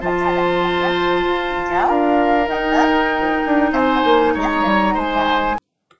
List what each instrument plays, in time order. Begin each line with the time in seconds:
0.00 bassoon F3, clarinet F4, oboe C5, flute A5
1.24 bassoon F4
1.86 bassoon D4, oboe A#4, flute F5
2.46 clarinet D#4, bassoon D#4, flute G5
3.45 bassoon D4
3.71 bassoon C4, oboe C5, flute G#5
4.04 bassoon A#3
4.34 bassoon G#3, oboe C#5, flute A#5
4.64 bassoon G3
4.94 bassoon G#3, oboe C5, flute G#5